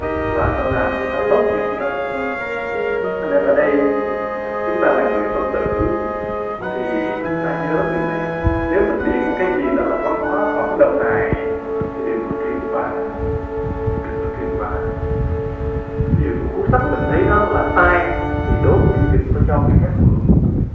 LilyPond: <<
  \new Staff \with { instrumentName = "trumpet" } { \time 4/4 \tempo 4 = 100 dis''2. f''4~ | f''4 dis''2.~ | dis''2. fis''4 | gis''2. fis''4 |
e''4 fis''4 e''2~ | e''1~ | e''1 | fis''1 | }
  \new Staff \with { instrumentName = "horn" } { \time 4/4 ais'4 c''2 cis''4~ | cis''2 c''2~ | c''2. b'4~ | b'1~ |
b'8 a'2.~ a'8~ | a'1~ | a'1~ | a'1 | }
  \new Staff \with { instrumentName = "trombone" } { \time 4/4 g'2 gis'2 | ais'2 gis'2~ | gis'2. dis'4 | e'2. d'4 |
e'4 d'4 cis'2~ | cis'1~ | cis'1 | d'1 | }
  \new Staff \with { instrumentName = "tuba" } { \time 4/4 dis'4 c'4 gis4 cis'8 c'8 | ais8 gis8 fis4 gis2~ | gis2. fis4 | e2 e'4 b4 |
cis'4 d'4 a2~ | a1~ | a1 | d'1 | }
>>